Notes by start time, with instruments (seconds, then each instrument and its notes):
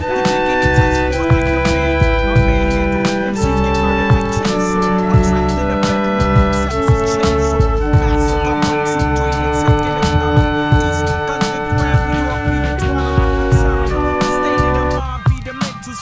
0.00 cello D#4, saxophone F#4, clarinet B4, oboe A5
1.11 cello E4, saxophone E4, oboe G5
2.22 cello G3
3.34 saxophone C#4, clarinet A4, oboe A5
4.45 cello F#3, saxophone D4, oboe D5
5.01 oboe E5
5.56 cello G3, clarinet B4
6.68 cello A3, saxophone C#4, clarinet A4
7.78 cello D3, saxophone D4, oboe F#5
11.65 cello D4
12.77 cello A#3, saxophone C#4, clarinet F#4
13.89 cello B3, saxophone D4, oboe D5